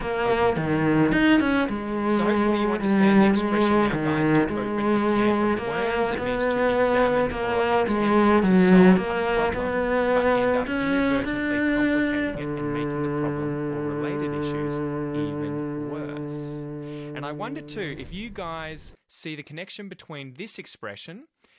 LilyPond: \new Staff \with { instrumentName = "cello" } { \time 4/4 \tempo 4 = 107 ais4 dis4 dis'8 cis'8 gis4~ | gis4 g4 gis4 dis4 | gis2 ais4 b4~ | b4 ais4 gis4 fis4 |
ais4 b2 cis'4 | d'2 d2~ | d1~ | d1 | }